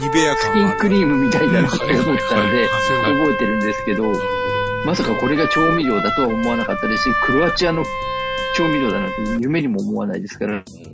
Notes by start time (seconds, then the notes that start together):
0.00 A4
0.90 B4
1.79 C5
4.01 B4
4.91 C5
5.35 D5
5.82 E5
6.28 C5
6.68 D5
7.59 C5